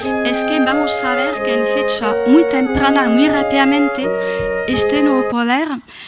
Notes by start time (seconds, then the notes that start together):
0.00 C4 G#4 D#5 G#5
0.33 G5
0.69 C#4 F5
1.04 C#5
1.33 G#3 C5 D#5
1.99 A#3 A#4 C#5 F#5
2.65 C4 G#4
2.72 D#5
3.33 C#4 F5
3.68 C#5
4.01 F#3 A#4 D#5
4.70 G#3 G#4 C5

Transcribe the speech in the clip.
es que vamos a ver que en fecha muy temprana, muy rápidamente, este nuevo poder